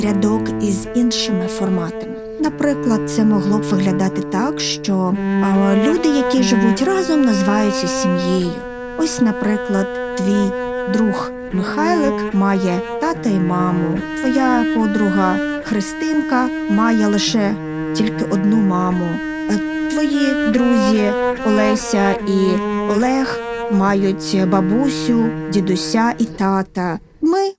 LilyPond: \new Staff \with { instrumentName = "cello" } { \time 4/4 \tempo 4 = 73 a,4 a2 d4~ | d2~ d16 g8 a8 b8 g16~ | g16 c'2 b4.~ b16~ | b2 gis4 ais4 |
dis4 dis'4 d'4 dis'4~ | dis'4 dis2 dis'4~ | dis'8 d'8 c'8 b8 c'8 ais8 gis4 | ais4 dis2. | }